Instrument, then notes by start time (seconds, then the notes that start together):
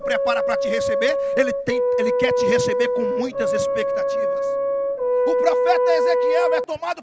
horn
0.00 C#5
1.66 B4
3.31 C#5
4.98 B4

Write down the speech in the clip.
prepara para te receber, ele, tem, ele quer te receber com muitas expectativas. O profeta Ezequiel é tomado